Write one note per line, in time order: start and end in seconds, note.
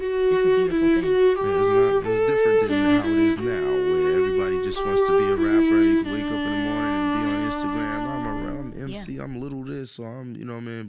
0.00 0.67 F#4
0.70 1.02 E4
1.02 1.35 F#4
1.35 2.03 G4
2.04 2.68 A4
2.68 3.02 D4
3.03 3.37 E4
3.38 4.73 F#4
4.75 5.37 G4
5.37 6.04 E4
6.04 8.73 D4